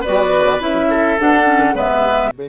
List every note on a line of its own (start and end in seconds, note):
0.00 0.60 B3
0.00 0.59 F#4
0.00 0.86 B4
0.00 0.61 D5
0.59 1.17 C#4
0.59 1.16 E4
0.59 1.19 E5
0.90 1.75 A4
1.19 1.45 D4
1.19 1.74 D4
1.19 1.76 F#5
1.45 1.74 C#4
1.74 2.31 G#3
1.74 2.31 B3
1.74 2.31 B4
1.74 2.31 E5